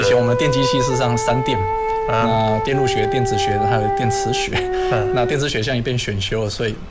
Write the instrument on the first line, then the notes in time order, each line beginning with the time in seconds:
flute
0.00 B4
0.89 A4
2.69 G4
4.49 F#4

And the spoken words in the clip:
以前我们电机系是上三电，那电路学、电子学还有电磁学。那电磁学现在已变选修了，所以